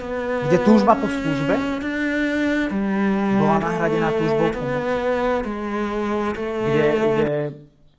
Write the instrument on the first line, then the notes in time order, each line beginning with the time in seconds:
cello
0.00 B3
0.90 C#4
1.81 D4
2.70 G3
3.62 A3
4.53 B3
5.44 G#3
6.35 A3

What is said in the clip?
kde túžba po službe bola nahradená túžbou po moci. Kde, kde